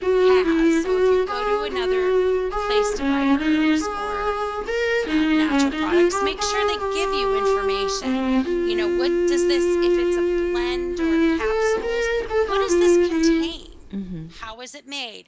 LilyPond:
\new Staff \with { instrumentName = "viola" } { \time 4/4 \tempo 4 = 142 fis'4 e'4 fis'4 gis'4 | fis'2 gis'4 cis'4 | dis'4 gis'2 ais'4 | dis'4 cis'8 dis'8 f'8 g'8 gis'4 |
g'2. c'4 | f'1~ | f'2 e'4 a'4 | ais'4 a'8 g'8 f'4 e'4 | }